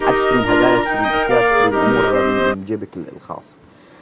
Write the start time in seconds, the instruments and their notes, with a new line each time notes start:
0.00 bassoon D#4, clarinet G4, oboe A#4, flute D#5
0.43 bassoon D4, clarinet F4, flute A#5
0.85 clarinet D#4, bassoon D#4, flute G5
1.03 clarinet A#4, oboe D#5
1.28 bassoon A#3, oboe D5, flute F5
1.51 clarinet G#4
1.70 bassoon D#4, clarinet G4, oboe A#4, flute D#5
2.11 bassoon C4, oboe C5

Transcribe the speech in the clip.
عاد تشترين هدايا تشترين أشياء تشترين أمور من من جيبك الخاص.